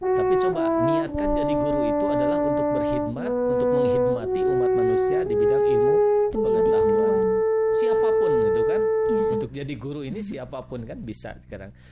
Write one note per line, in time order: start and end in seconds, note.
0.01 0.53 F#4
0.53 1.06 E4
1.07 3.16 D4
3.16 4.20 B3
4.20 5.25 F#4
5.25 6.30 G#4
6.34 9.50 A4